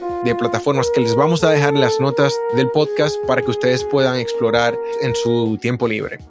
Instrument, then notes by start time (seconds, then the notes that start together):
horn
0.00 F4
0.72 A#4
1.39 A4
2.08 A#4
2.74 G#4
4.14 A#4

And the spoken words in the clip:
de plataformas que les vamos a dejar en las notas del podcast para que ustedes puedan explorar en su tiempo libre.